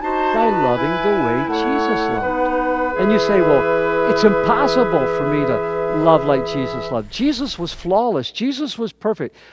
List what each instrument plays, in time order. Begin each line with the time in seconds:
0.00 bassoon D#4, clarinet F#4, oboe C5, flute A5
0.40 oboe B4
0.74 clarinet E4, bassoon E4, flute G#5
1.47 bassoon A3, oboe C#5, flute F#5
2.21 bassoon B3, clarinet D#4, oboe B4
2.92 bassoon E3, clarinet G#4, flute E5